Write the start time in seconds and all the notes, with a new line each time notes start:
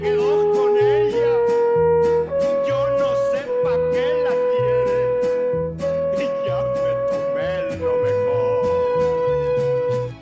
0.00 G#4
1.12 A#4
2.28 C#5
3.46 B4
5.78 C#5
7.79 B4